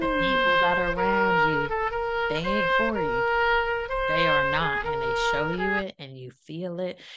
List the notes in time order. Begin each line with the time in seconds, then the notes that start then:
0.00 C5
0.96 A#4
1.69 A4
1.91 A#4
2.43 C5
2.94 A#4
3.88 C5
4.60 G#4
4.84 A#4
5.58 G#4